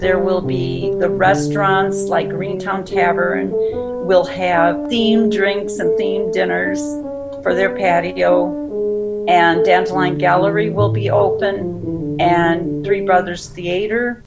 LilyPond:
\new Staff \with { instrumentName = "tuba" } { \time 4/4 \tempo 4 = 145 g4 c4 g4 d4 | g2 fis4 g4~ | g8 a8 b4 cis'4 d'4 | gis2 a2 |
d'4 cis'4 b4 cis'4 | d'4 gis2 a4 | d4 e4 a,4 a8 g8 | f8 e8 d8 e8 fis8 d8 g4 | }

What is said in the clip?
there will be the restaurants like Greentown Tavern will have themed drinks and themed dinners for their patio. And Dandelion Gallery will be open. And Three Brothers Theater,